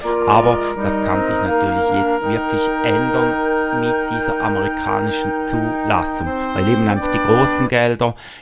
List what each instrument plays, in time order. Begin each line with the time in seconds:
0.00 bassoon A#3, clarinet F4, oboe A#4, flute D5
0.39 bassoon G#3
0.75 bassoon G3, clarinet D#4, flute D#5
1.11 bassoon C4
1.45 bassoon A#3, flute F5
1.85 clarinet D4
2.19 bassoon D#3, clarinet D#4, flute G5
5.50 bassoon D#4
6.25 bassoon C4, oboe C5
6.95 bassoon B3, clarinet D4, oboe D5